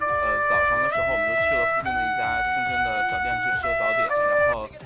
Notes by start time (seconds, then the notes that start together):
0.00 D5
0.91 E5
1.84 F#5
3.62 E5
4.09 D5